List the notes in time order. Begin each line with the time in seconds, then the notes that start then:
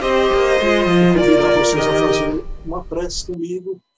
0.00 C4 G4 C5 D#5
0.33 A#3
0.60 G#3 F4
0.86 F3
1.16 A#3 A#4 D5
1.72 D#3 G4 D#5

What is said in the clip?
Vou convidar vocês a fazer uma prece comigo